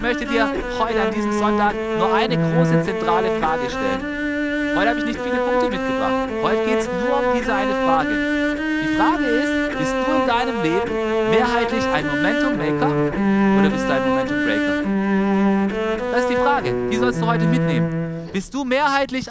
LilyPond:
\new Staff \with { instrumentName = "cello" } { \time 4/4 \tempo 4 = 105 d'8 cis'8 b8 a8 gis4 a4 | e4 a4 b8 c'8 d'4~ | d'4 b4 c'4 a4 | b4 c'4 d'4 dis'4 |
d'4 c'4 ais4 a4 | ais8 c'8 d'4 d4 g4 | c'4 d'4 g4. a8 | b4 b,4 e2 | }